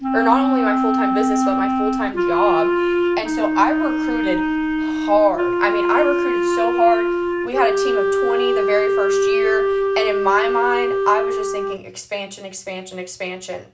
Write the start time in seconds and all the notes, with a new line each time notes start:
0.00 C4
2.14 F4
3.21 D#4
5.34 F4
7.51 G4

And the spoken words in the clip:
or not only my full time business, but my full time job. And so I recruited hard. I mean, I recruited so hard. We had a team of 20 the very first year. And in my mind, I was just thinking expansion, expansion, expansion.